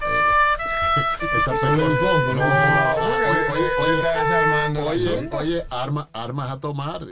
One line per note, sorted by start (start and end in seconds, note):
0.00 0.58 D5
0.58 1.17 E5
1.19 1.48 D5
1.50 1.77 A4
1.77 2.36 B4
2.39 2.95 G4
2.95 3.53 A4
3.53 4.12 B4
4.14 4.73 A4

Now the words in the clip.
eh, esa No gustó, no. No, oye, está desarmando el oye, asunto. oye, arma- armas a tomar.